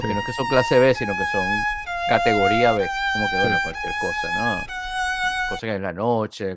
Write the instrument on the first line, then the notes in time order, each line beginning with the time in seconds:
violin
0.00 A#5
0.94 G#5
1.86 F5
2.79 G5
3.74 G#5
4.67 F#5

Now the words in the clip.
Que no es que son clase B, sino que son categoría B, como que bueno, cualquier cosa, ¿no? Cosa que en la noche.